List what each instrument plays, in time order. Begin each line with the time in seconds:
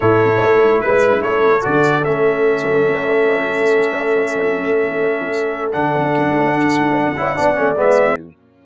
0.00 tuba A2, trombone E4, horn A4, trumpet C#5
0.42 tuba A3
0.80 tuba G#3, trumpet B4, horn B4
1.22 tuba A3, horn A4, trumpet C#5
1.61 tuba D3, trombone F#4, trumpet D5
2.04 tuba A3, trombone C#4, trumpet E5
5.72 tuba D3, trombone D4, trumpet F#5
6.54 tuba D4
7.16 tuba C#4, trombone E4
7.35 tuba B3, trombone D4, horn D5
7.55 tuba A3, trombone C#4
7.75 tuba G#3, trombone B3, trumpet E5